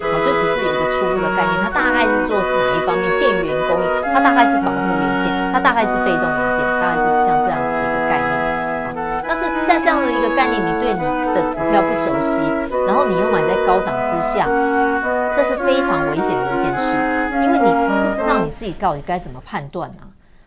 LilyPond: <<
  \new Staff \with { instrumentName = "flute" } { \time 4/4 \tempo 4 = 104 e''4 dis''4 cis''4 b'4 | dis''4 cis''4 dis''4 f''4 | fis''2 dis''2 | fis''4 e''2~ e''8 fis''8 |
gis''2 fis''2 | e''2 dis''2 | e''4 fis''4 dis''4 cis''4 | fis''2 f''4 dis''4 | }
  \new Staff \with { instrumentName = "oboe" } { \time 4/4 b'2 ais'4 fis'4 | b'4 cis''4 b'8 ais'8 gis'4 | ais'2 fis'2~ | fis'4 gis'2~ gis'8 a'8 |
b'4 cis''2 b'8 a'8 | gis'4 ais'4 b'2~ | b'4 fis'2 f'4 | ais'4 gis'4. ais'4 c''8 | }
  \new Staff \with { instrumentName = "clarinet" } { \time 4/4 gis'4 fis'2 dis'4 | fis'2. cis'4~ | cis'2 b2~ | b1 |
e'2. dis'4 | e'2 fis'2 | b4 cis'4 b8 b'8 f'4 | fis'8 f'8 dis'4 cis'4. c'8 | }
  \new Staff \with { instrumentName = "bassoon" } { \time 4/4 e4 b4 fis4 b,4 | b4 ais4 b4 cis'4 | fis2 b,4 b4 | dis4 e2. |
e'8 dis'8 cis'8 b8 a4 b4 | e4 cis'4 b4 ais4 | gis4 ais4 b4 cis'4 | dis'8 cis'8 c'4 cis'8 ais8 g8 a8 | }
>>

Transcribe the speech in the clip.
好，就只是有一个初步的概念。他大概是做哪一方面？电源供应，他大概是保护元件，他大概是被动元件，大概是像这样子的一个概念。好，但是在这样的一个概念，你对你的股票不熟悉，然后你又买在高档之下，这是非常危险的一件事，因为你不知道你自己到底该怎么判断啊？